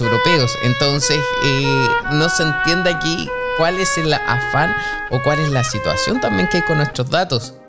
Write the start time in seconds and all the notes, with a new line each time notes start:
0.02 B4
0.38 C#5
1.00 B4
1.62 A#4
2.02 F#4
3.26 B4
3.66 C#5
4.09 G#4
5.11 C#5
5.51 D#5
5.71 C5
6.13 G#4